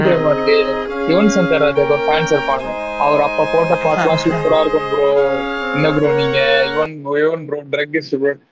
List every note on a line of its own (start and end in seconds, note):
0.00 0.87 C4
0.00 0.86 D#4
0.00 1.73 G#4
0.00 0.88 D#5
0.86 2.58 C#4
0.86 1.73 C#4
0.86 1.74 F5
1.74 2.60 A#3
1.74 2.57 A#4
1.74 2.58 G5
2.57 5.16 G#3
2.57 4.29 D#4
2.57 5.14 C5
2.57 4.30 G#5
4.29 6.00 G#4
4.29 5.15 D#5
5.15 5.59 C#4
5.15 6.86 C#5
5.15 6.01 F5
5.59 6.02 C4
6.03 6.86 A#3
6.03 6.86 A#4
6.03 6.86 F#5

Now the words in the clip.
தெரியுமா இருக்கு? யுவன் சங்கர் ராஜாக்கு ஒரு ஃபேன்ஸ் இருப்பானுங்க. அவர் அப்ப போட்ட பாட்டுலாம் சூப்பரா இருக்கும் ப்ரோ என்ன ப்ரோ நீங்க? Yuvan Yuvan bro druggist bro